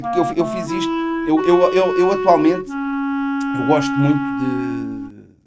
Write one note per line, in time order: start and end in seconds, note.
0.00 0.33 A#3
0.35 0.65 A3
0.65 1.31 E4
1.33 2.65 F#4
2.65 5.10 C#4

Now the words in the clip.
Porque eu, eu fiz isto. Eu, eu, eu, eu atualmente. Eu gosto muito de,